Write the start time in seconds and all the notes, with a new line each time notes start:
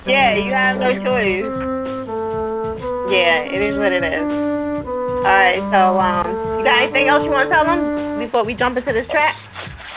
0.05 G3
1.39 C4
2.06 A3
2.79 B3
3.44 C#4
4.15 D4
4.84 B3
5.55 G3
6.22 A3
6.89 D3
7.59 D4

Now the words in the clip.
The Yeah, you have no choice. Yeah, it is what it is. All right, so um, you got anything else you want to tell them before we jump into this track?